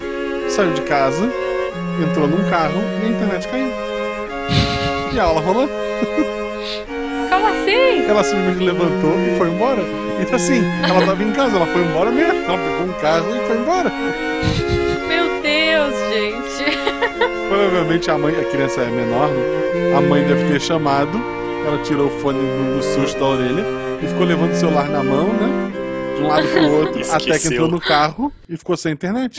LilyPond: <<
  \new Staff \with { instrumentName = "violin" } { \time 4/4 \tempo 4 = 70 cis''2. dis''4~ | dis''4 f''4 dis''2 | fis''4 f''4 dis''2 | gis''4 fis''4 f''4 dis''4 |
fis''4 f''4 dis''4 f''4~ | f''4 cis''4 c''2 | ais'2 dis''2 | d''2 c''2 | }
  \new Staff \with { instrumentName = "violin" } { \time 4/4 gis'4 ais'8 c''8 cis''2 | c''4 cis''4 c''2 | ais'4 gis'4 ais'4 c''4~ | c''4 ais'4 gis'8 ais'8 c''4 |
ais'4 gis'8 ais'8 c''4 cis''4 | c''4 ais'2 a'4 | f'2 c''4 g'4 | gis'4 g'8 f'8 e'2 | }
  \new Staff \with { instrumentName = "viola" } { \time 4/4 f'4. fis'8 gis'4 ais'4 | gis'1 | cis'8 dis'8 f'8 gis'8 fis'8 f'8 dis'4 | f'8 dis'8 cis'8 dis'8 f'8 g'8 gis'4 |
cis'8 dis'8 f'8 fis'8 gis'2 | f'2 fis'4 f'8 dis'8 | d'2 g4 c'4~ | c'4 b4 g2 | }
  \new Staff \with { instrumentName = "cello" } { \time 4/4 cis'8 c'8 ais4 f4 fis4 | gis4 cis'4 gis2 | ais8 c'8 cis'4 fis4 gis4 | f4 ais8 c'8 cis'4 gis4 |
ais8 c'8 cis'4 gis4 cis'4 | a4 ais4 dis4 f4 | ais,2 c8 d8 c4 | f4 g4 c2 | }
>>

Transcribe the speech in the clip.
saiu de casa entrou num carro e a internet caiu. e a aula rolou. Como assim? Ela simplesmente levantou e foi embora. E assim, ela tava em casa, ela foi embora mesmo. Ela pegou um carro e foi embora. Meu Deus, gente. Provavelmente a mãe, a criança é menor, né? A mãe deve ter chamado, ela tirou o fone do, no susto da orelha e ficou levando o celular na mão, né? De um lado pro outro, até que entrou no carro e ficou sem internet.